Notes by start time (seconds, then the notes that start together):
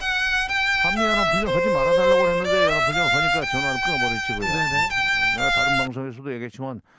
0.00 F#5
0.48 G5
0.96 E5
1.46 C5
2.44 D5
2.68 E5
2.92 F5
3.41 G5
4.41 A5
4.90 G5
5.37 F5